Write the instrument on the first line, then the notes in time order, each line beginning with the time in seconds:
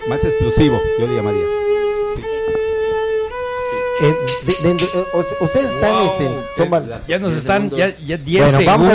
violin
0.00 A4
1.06 G#4
2.22 A4
3.30 B4
4.45 C#5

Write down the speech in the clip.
Más explosivo, yo le llamaría. Sí. Eh, de- eh, ustedes están, Wow, este, son val- ya nos están, ya, ya 10 bueno, vamos a